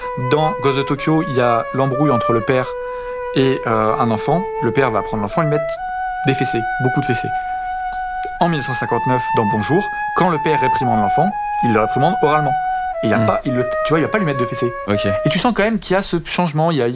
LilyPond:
\new Staff \with { instrumentName = "flute" } { \time 4/4 \tempo 4 = 125 b'2 cis''2 | d''4 cis''8 b'2~ b'8 | a'2. e''4 | fis''1~ |
fis''4. gis''4 a''4. | gis''4. a''4 fis''4 gis''8~ | gis''8 fis''2~ fis''8 e''4 | dis''4 cis''2 dis''4 | }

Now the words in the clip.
dans Ghost de Tokyo, il y a l'embrouille entre le père et euh, un enfant. Le père va prendre l'enfant, lui mettre des fessées, beaucoup de fessées. En 1959, dans Bonjour, quand le père réprimande l'enfant, il le réprimande oralement. Et il y a Mm. pas, il le, tu vois, il va pas lui mettre de fessées. Ok, Et tu sens quand même qu'il y a ce changement, il y a, il